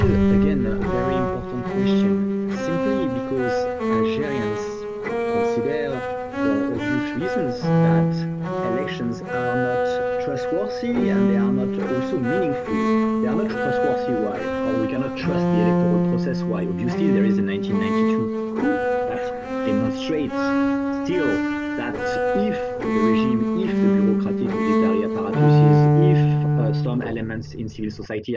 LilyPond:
\new Staff \with { instrumentName = "double bass" } { \time 4/4 \tempo 4 = 71 g4 fis4 g4 c'4 | b8 a8 gis4 ais4 b8 cis'8 | d'8 b8 e4 fis4 b4~ | b4 g4 c'8 b8 a4 |
b4 c'4 f2 | g4 a4 b4 c'4 | cis'4 d'4 b4 a4 | g4 a4 d2 | }